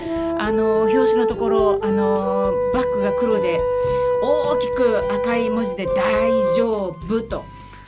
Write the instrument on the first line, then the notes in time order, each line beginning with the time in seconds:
horn
0.00 E4
0.45 A4
1.36 G4
1.80 A4
2.22 B4
5.81 C5